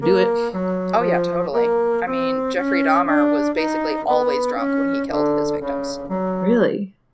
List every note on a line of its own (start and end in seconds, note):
0.01 0.52 A#3
0.52 0.98 F#3
0.98 1.49 F3
1.53 2.03 A#3
2.05 2.56 C4
2.56 3.06 C#4
3.06 3.55 D4
3.55 4.06 D#4
4.07 4.55 B3
4.55 5.06 C#4
5.10 5.60 D3
5.60 6.08 C#3
6.08 6.59 F#3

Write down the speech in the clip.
do it. Oh yeah, totally. I mean, Jeffrey Dahmer was basically always drunk when he killed his victims. Really?